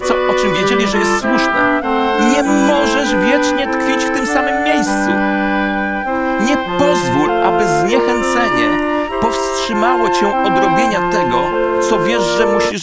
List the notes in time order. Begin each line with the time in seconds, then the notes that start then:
0.00 B3 F#4 B4 D5
0.58 G3 G4
0.90 F4 A4
1.20 C4 E4 G4 E5
1.50 B3 D4
1.81 A3 C4 C5 F#5
2.12 D4
2.40 G3 E4 B4 G5
2.74 A3 C5
3.01 B3 D4 B4
3.62 C4 E4 A4
4.24 D4 F#5
4.85 G3 B4 G5
6.04 C4 E4 C5
6.64 F3 F4 A5
7.23 A3 F5
7.87 A#3 D5 A#5
8.18 C4
8.51 D4
9.08 E4 G4 C5
9.69 F4 A5
10.31 C4 E4 G5
10.90 F3 F4 A5
11.49 A3 C5
12.11 A#3 A#4 D5
12.40 A4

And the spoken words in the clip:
co, o czym wiedzieli, że jest słuszne. Nie możesz wiecznie tkwić w tym samym miejscu. Nie pozwól, aby zniechęcenie powstrzymało cię od robienia tego, co wiesz, że musisz